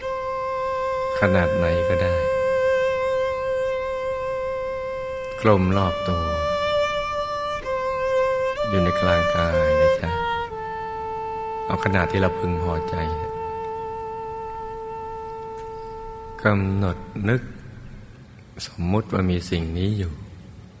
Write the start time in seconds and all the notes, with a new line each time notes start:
0.00 C5
5.71 D5
7.64 C5
8.55 D5
9.51 C5
10.03 A#4
10.49 A4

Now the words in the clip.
ขนาดไหนก็ได้กลมรอบตัวอยู่ในกลางกายนะจ๊ะเอาขนาดที่เราพึงพอใจกำหนดนึกสมมุติว่ามีสิ่งนี้อยู่